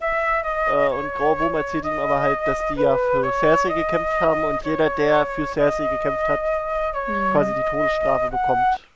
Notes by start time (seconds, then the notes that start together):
0.00 E5
0.43 D#5
0.90 C#5
1.83 D#5
2.76 B4
3.22 C#5
3.68 D#5
4.63 C#5
5.57 D#5
6.93 C#5
7.37 D#5
8.30 F#5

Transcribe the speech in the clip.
Äh, und Grauer Wurm erzählt ihm aber halt, dass die ja für Cersei gekämpft haben und jeder, der für Cersei gekämpft hat, Hm. quasi die Todesstrafe bekommt.